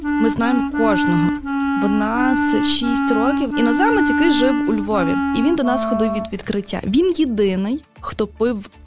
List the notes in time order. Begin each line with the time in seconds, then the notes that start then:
0.00 D4
0.36 C#4
0.70 D4
1.41 C#4
2.12 D4
2.78 C#4
3.48 D4
4.89 C#4
5.60 A3